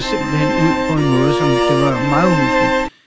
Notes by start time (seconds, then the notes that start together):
0.00 C4 D#4 C5 A5
0.96 A#3 F4 D5 A#5
1.90 C4 D#4 C5 A5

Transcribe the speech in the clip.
simpelthen ud på en måde, som det var meget uhyggeligt.